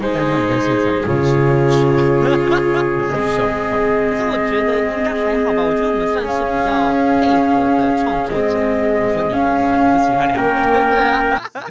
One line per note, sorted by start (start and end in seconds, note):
0.00 1.04 G#3
0.00 1.03 D#4
0.00 10.36 G#4
0.00 1.05 C5
1.05 3.13 C#3
1.05 3.12 F4
1.05 3.10 C#5
3.10 6.22 G#3
3.10 6.21 C4
3.10 6.20 D#5
6.21 8.28 C#4
6.21 8.30 F5
8.30 9.31 G#3
8.30 9.31 C4
8.30 9.33 D#5
9.31 10.34 C#4
9.31 11.38 C#4
9.31 10.35 F5
10.35 11.38 A#3
10.35 11.38 A#4
10.35 11.38 G5